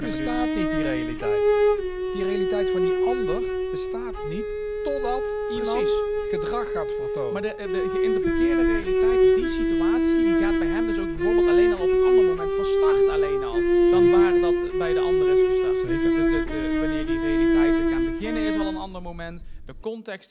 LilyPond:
\new Staff \with { instrumentName = "viola" } { \time 4/4 \tempo 4 = 102 dis'2 gis'4 fis'4~ | fis'2. gis'4~ | gis'1~ | gis'4 fis'4 e'4 fis'4 |
e'2. f'4 | fis'4 g'2 f'4~ | f'4 fis'2 e'4 | dis'4 e'2 dis'4 | }